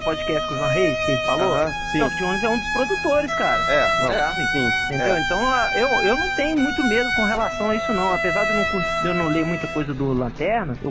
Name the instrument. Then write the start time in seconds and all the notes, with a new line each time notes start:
violin
0.00 D#5
1.66 G#5
3.27 E5
4.12 F#5
4.91 G5
6.56 F#5
7.39 E5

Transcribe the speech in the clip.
podcast com o Van Reis que ele falou? Aham, O sim. Geoff Jones é um dos produtores, cara. É, não, É. sim. Entendeu? É. Então ah, eu, eu não tenho muito medo com relação a isso não. Apesar de eu não, eu não ler muita coisa do Lanterna, eu